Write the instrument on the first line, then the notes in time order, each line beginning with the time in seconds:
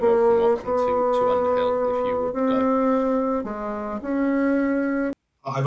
bassoon
0.00 A#3
0.64 B3
2.33 C4
3.43 G#3
4.01 C#4